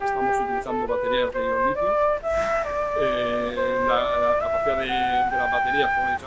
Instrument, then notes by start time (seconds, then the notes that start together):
flute
0.00 G4
0.67 A4
0.87 B4
1.33 C5
1.75 D5
2.22 E5
2.64 D5
3.55 C5
3.96 D5
4.40 E5
4.86 F#5
5.29 G5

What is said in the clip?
estamos utilizando baterías de ion litio. Eh, la, capacidad de, de, las baterías, como he dicho